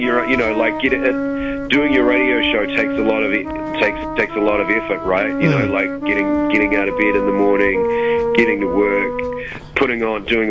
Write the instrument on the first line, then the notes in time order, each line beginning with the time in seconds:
bassoon
0.00 E4
0.44 D#4
0.84 C#4
1.72 D4
2.58 C#4
3.43 D#4
4.28 E4
5.14 C#4
6.00 D4
6.86 B3
7.72 A#3
8.57 B3